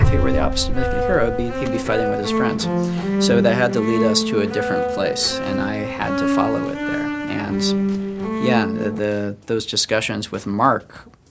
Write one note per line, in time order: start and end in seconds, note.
0.02 0.73 C4
0.73 1.48 B3
1.49 1.86 C4
1.87 2.24 B3
2.24 2.61 A3
2.61 2.99 F3
3.00 3.75 G3
3.75 4.49 A3
4.49 5.24 B3
5.26 6.01 C4
6.01 6.73 C#4
6.73 7.48 D4
7.49 8.24 G3
8.24 8.99 A3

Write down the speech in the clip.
If he were the optimistic hero, he'd be, he'd be fighting with his friends. So that had to lead us to a different place, and I had to follow it there. And yeah, the, the those discussions with Mark